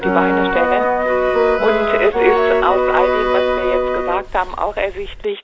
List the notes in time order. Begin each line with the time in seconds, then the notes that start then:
0.00 F#3 C#4 F#4 A#4
0.52 B3 D#5
1.05 F#4 B4
1.33 A#3
1.58 G#3 G#4 E5
2.11 A#3 F#4 C#5 F#5
2.37 E5
2.64 B3 B4 D#5